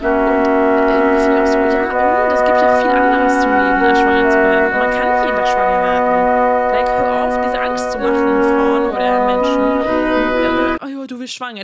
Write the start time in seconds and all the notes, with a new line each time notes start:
0.00 A#3 C#4 F#4 E5
1.88 B3 D#5
2.80 C#4 F#5
3.78 A#3
4.22 E5
4.70 B3 D#5
7.97 A#3 C#4 C#5
8.90 B3 D#5
9.37 C#4
9.84 B2 D#4 B4
10.32 E4